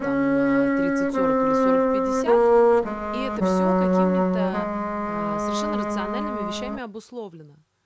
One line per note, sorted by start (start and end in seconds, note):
0.00 1.12 C#4
1.12 2.25 C4
2.25 2.82 A#3
2.84 3.39 G#3
3.39 4.51 F#3
4.51 6.78 G#3